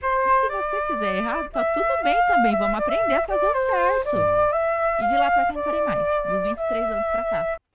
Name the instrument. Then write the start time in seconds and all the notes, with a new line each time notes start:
flute
0.01 C5
0.49 D5
1.53 E5
2.02 F5
2.51 E5
2.78 D5
2.89 E5
3.29 D5
3.53 C5
4.04 D5
4.52 E5
5.01 F5
5.54 D5
6.56 E5